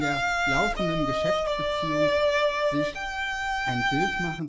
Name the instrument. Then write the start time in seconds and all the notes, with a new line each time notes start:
violin
0.00 F5
0.76 D#5
1.46 D5
2.94 G5